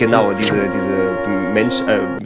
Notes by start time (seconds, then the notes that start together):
0.00 A#3 C#4 F4 A#4
0.55 C4
1.11 C#4
1.67 C4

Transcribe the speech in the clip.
Genau, ne? diese, diese Mensch, äh,